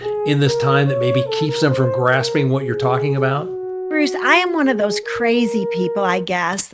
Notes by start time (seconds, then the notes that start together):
0.01 G#4
0.44 A#4
0.84 C#5
1.26 A4
1.47 A#4
1.67 C5
2.10 A#4
2.54 G#4
3.35 F#4
4.62 G#4
5.02 A#4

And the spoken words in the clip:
in this time that maybe keeps them from grasping what you're talking about? Bruce, I am one of those crazy people, I guess.